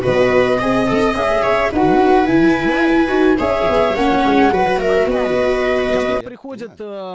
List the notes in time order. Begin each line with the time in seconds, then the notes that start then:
0.00 B3 F#4 B4 D#5
0.58 C4 G#4 D#5
0.86 A4
1.14 C#4 G#4 E5
1.42 C#5
1.71 D#4 F#4 B4 F#5
2.25 E4 G#5
3.07 D#4 F#4
3.38 C#4 G#4 C#5 E5
3.68 B3
3.95 A#3 C#4 F#5
4.25 G#3
4.50 F#3 F#4 B4
4.80 A#4 E5
5.05 B3 B4 D#5